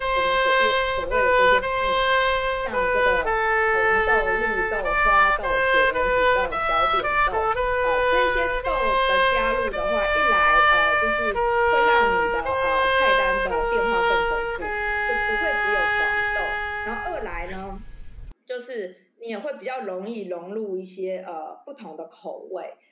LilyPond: \new Staff \with { instrumentName = "oboe" } { \time 4/4 \tempo 4 = 111 c''2 b'4 c''4~ | c''4 b'4 a'2~ | a'4 d''4 c''4 b'4 | e''4 d''8 a'8 b'2 |
c''2 d''2~ | d''4 ais'2 c''4~ | c''4 ais'2 gis'4~ | gis'1 | }